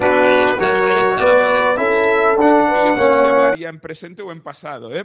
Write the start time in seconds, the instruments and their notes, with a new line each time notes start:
0.00 tuba B3, trombone D4, horn F#4, trumpet B4
0.56 tuba F#3, trombone F#4, horn A#4, trumpet C#5
1.19 tuba B3, horn B4, trumpet D5
1.76 tuba C#4, trombone E4, horn A4, trumpet E5
2.36 tuba D4, trombone D4, trumpet F#5
2.67 horn B4
2.96 tuba A#3, trombone C#4, horn C#5